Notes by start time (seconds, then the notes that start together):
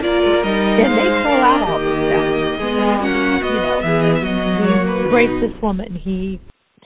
0.00 A#3 F4 A#4 D5
0.25 G#3
0.34 A#3
0.43 G3 D#4 D#5
0.83 G#3 C5 F5
1.25 A#3 D4 A#4
1.47 D#5
1.65 D#3 A#3 G4
2.57 G#3 B3 G#4
2.99 A#3 C#4 F#4 F#5
3.41 B3 D#5
3.81 E3 G#4 E5
4.01 D#5
4.14 E5
4.21 F#3 F#4 D#5
4.64 A#3 C#5
4.87 B4
5.08 B2 D#4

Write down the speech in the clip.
And they throw out all this stuff. Well, he, you know, he raped this woman. He,